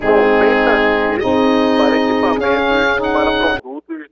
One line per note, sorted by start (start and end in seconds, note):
0.00 1.21 G#3
0.00 1.21 C4
0.00 1.19 D#4
0.00 1.19 G#4
1.19 2.37 C4
1.19 2.38 D#4
1.19 3.60 G#4
1.19 2.39 D#5
2.37 3.57 C#4
2.37 2.96 C#4
2.37 3.00 F5
2.96 3.56 D#4
3.03 3.60 F#5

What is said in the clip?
90 dias para equipamentos, para produtos